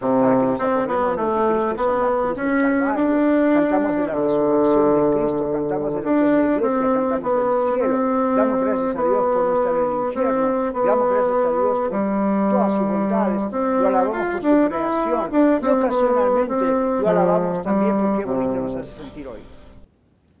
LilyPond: \new Staff \with { instrumentName = "bassoon" } { \time 4/4 \tempo 4 = 102 c4 c'8 b8 a4 b4 | cis'4 d'2 d4~ | d2~ d16 d'4 c'8.~ | c'16 b4 c'2 b8.~ |
b4~ b16 c'4 b4.~ b16~ | b16 g2~ g8. c'4 | f'8 d'8 e'4 d'8 c'8 b4 | c'4 f4 g4 c4 | }